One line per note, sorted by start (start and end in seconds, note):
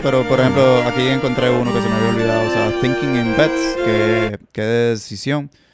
0.00 1.34 A#3
0.00 1.62 D4
0.00 1.35 A#4
0.00 1.62 F5
1.35 1.63 A3
1.35 1.61 C5
1.63 2.17 G3
1.63 2.16 G4
1.63 3.23 D5
1.63 2.17 A#5
2.16 2.44 D4
2.16 3.23 F4
2.16 2.68 A5
2.44 2.70 C4
2.68 3.78 A#3
2.68 3.75 G5
3.23 3.74 E4
3.23 4.29 C5
3.74 4.29 A3
3.74 4.28 F4
3.74 4.29 F5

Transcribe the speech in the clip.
Pero, por ejemplo, aquí encontré uno que se me había olvidado. O sea, Thinking in Bets, que, que de decisión